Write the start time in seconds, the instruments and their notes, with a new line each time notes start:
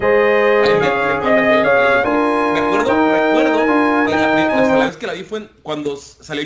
0.00 tuba G#3, trombone G#4, horn C5, trumpet D#5
0.80 tuba C#4, horn C#5, trumpet F5
1.22 tuba C4, trumpet D#5, horn D#5
1.62 tuba C#4, horn C#5, trumpet F5
2.03 tuba D4, trombone F4, horn A#4, trumpet G#5
2.87 tuba D#4, trombone D#4, trumpet G5
3.57 trumpet G#5
3.67 tuba D4, trombone F4
4.05 trombone D#4, tuba D#4, trumpet G5
4.48 tuba C4, horn C5, trumpet G#5
4.68 trumpet G5